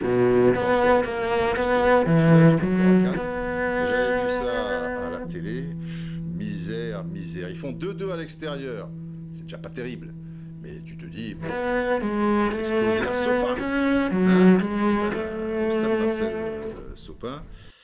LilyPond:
\new Staff \with { instrumentName = "cello" } { \time 4/4 \tempo 4 = 115 b,4 b4 ais4 b4 | e4 fis4 b2~ | b2 e2~ | e1~ |
e1~ | e2 b4 gis4 | a4 b4 cis'4 fis4 | gis4 a2. | }